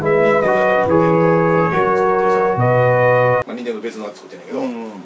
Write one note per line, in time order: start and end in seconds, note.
0.00 0.42 G#3
0.00 0.43 E4
0.00 1.72 B4
0.00 0.42 E5
0.42 0.85 F#3
0.42 0.89 F#4
0.42 0.84 D#5
0.86 1.72 E3
0.86 1.72 G#4
0.86 2.58 C#5
1.72 2.56 F#3
1.72 3.42 F#4
1.72 2.58 A#4
2.56 3.42 B2
2.56 3.42 B4
2.56 3.42 D#5